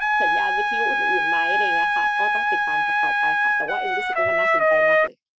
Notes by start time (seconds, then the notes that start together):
0.00 G#5
3.68 F#5
4.15 E5
4.60 D#5